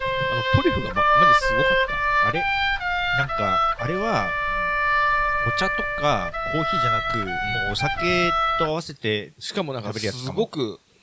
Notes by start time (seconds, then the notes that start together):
0.00 C5
0.95 D5
1.41 C5
1.87 D5
2.34 G5
2.79 F5
3.27 E5
3.77 D5
6.32 E5
7.26 F#5
7.78 G5
7.96 E5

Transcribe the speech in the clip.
あのトリュフがま、マジすごかった。あれ？なんか、あれは、お茶とかコーヒーじゃなく、うんもうお酒と合わせて、しかもなんかすごく